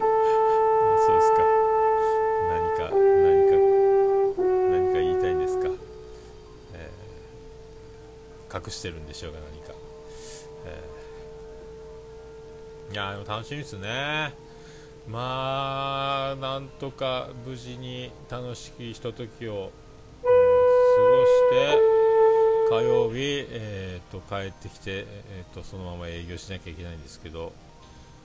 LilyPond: \new Staff \with { instrumentName = "horn" } { \time 4/4 \tempo 4 = 83 a'1 | g'2 fis'2 | a'1~ | a'1~ |
a'1~ | a'1~ | a'1 | b'2 a'2 | }